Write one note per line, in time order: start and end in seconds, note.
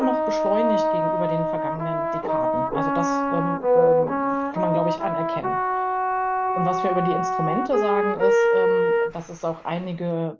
0.00 1.79 D#4
1.79 2.24 E4
2.26 2.71 D#4
2.73 3.60 C#4
3.60 4.06 B3
4.08 4.53 C#4
4.53 4.98 D#4
4.98 5.43 E4
5.43 7.70 F#4
7.72 8.17 G#4
8.19 9.10 A#4